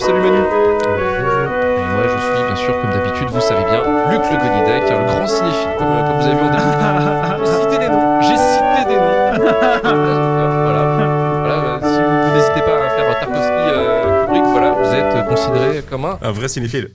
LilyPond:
<<
  \new Staff \with { instrumentName = "flute" } { \time 4/4 \tempo 4 = 122 b'2 cis''4 dis''4~ | dis''2~ dis''8. e''4 fis''16~ | fis''4.~ fis''16 e''2 fis''16~ | fis''2. e''4 |
fis''4 g''4 fis''4 e''4 | d''1 | fis''4 e''2 d''4 | e''4 fis''4 e''2 | }
  \new Staff \with { instrumentName = "clarinet" } { \time 4/4 fis'4 gis'8 b'4 ais'8 b'4~ | b'2~ b'8. a'4~ a'16~ | a'8. b'2 a'4~ a'16~ | a'1~ |
a'4 b'8 cis''8 d''4 cis''4 | a'1 | d''2 cis''4 b'4 | a'8 g'8 fis'4 b'4 a'8 g'8 | }
  \new Staff \with { instrumentName = "trombone" } { \time 4/4 dis'2 fis'2~ | fis'2~ fis'8. e'4 d'16~ | d'2~ d'8. cis'4 d'16~ | d'2. cis'4 |
d'2 b4 e'4 | fis'1 | a'2. fis'4 | e'4 d'2 cis'4 | }
  \new Staff \with { instrumentName = "tuba" } { \time 4/4 b8 ais8 gis4 fis4 b4~ | b2~ b8. cis'4 d'16~ | d'16 cis'8 b8 a8 g4 a4 d16~ | d2. a4 |
d'4 b4 g4 a4 | d1 | d'4 a2 b4 | cis'4 d'4 g4 a4 | }
>>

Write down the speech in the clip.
Salut Manu. Oui, bonjour. Et moi je suis bien sûr comme d'habitude, vous savez bien, Luc Le Gonidec, hein, le grand cinéphile comme, euh, comme vous avez vu en début. de- J'ai cité des noms, j'ai cité des noms. Des auteurs, voilà. voilà euh, si vous n'hésitez pas à faire Tarkovsky, euh, Kubrick, voilà, vous êtes considéré comme un Un vrai cinéphile.